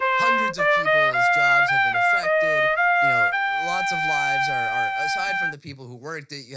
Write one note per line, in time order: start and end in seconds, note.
0.00 0.55 C5
0.58 0.84 D5
0.84 1.12 D#5
1.12 1.68 F5
1.68 1.93 G5
1.93 2.21 F5
2.22 2.76 D#5
2.76 3.32 F5
3.32 5.54 G5